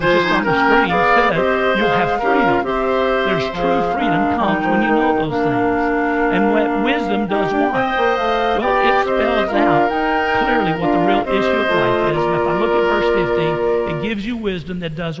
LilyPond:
<<
  \new Staff \with { instrumentName = "flute" } { \time 4/4 \tempo 4 = 136 gis''4 g''4 f''4 dis''4 | f''2 e''2 | f''2 g''2 | f''1~ |
f''8 g''2 f''4 g''8~ | g''8 dis''4 f''4 g''4.~ | g''8 f''4 dis''2 d''8~ | d''1 | }
  \new Staff \with { instrumentName = "oboe" } { \time 4/4 c''4 ais'4 d''4 c''4~ | c''4 ais'4 c''2~ | c''4 ais'2.~ | ais'1~ |
ais'4. dis''2 d''8~ | d''8 c''4 ais'2~ ais'8~ | ais'4. c''2 ais'8~ | ais'1 | }
  \new Staff \with { instrumentName = "clarinet" } { \time 4/4 f'8 dis'8 cis'4 gis'4 g'4 | gis'4 g'8 f'8 g'2 | gis'4 d'4 dis'2 | d'1~ |
d'8 g'4 c''2 g'8~ | g'4. f'4 dis'4.~ | dis'8 f'4 g'4 f'4.~ | f'1 | }
  \new Staff \with { instrumentName = "bassoon" } { \time 4/4 f4 ais4 b4 c'4 | gis4 cis'4 c'2 | f4 gis4 g8 f8 dis4 | ais1~ |
ais8 dis'8 d'8 c'8 ais8 a4 b8~ | b8 c'4 d'4 dis'4.~ | dis'8 d'4 c'4 a4 ais8~ | ais1 | }
>>